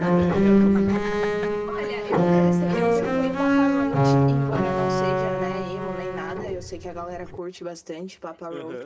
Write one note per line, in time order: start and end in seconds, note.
0.00 0.30 F3
0.33 0.91 G3
0.91 2.12 G#3
2.15 2.73 F3
2.73 3.03 A#3
3.05 3.34 C4
3.34 3.93 C#4
3.93 4.54 C#3
4.56 6.37 F#3